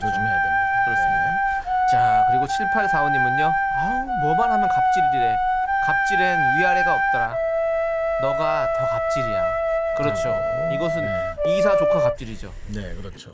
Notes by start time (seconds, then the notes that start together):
0.00 G5
1.64 F#5
2.47 G5
4.05 F#5
5.66 G5
7.30 E5
11.36 D5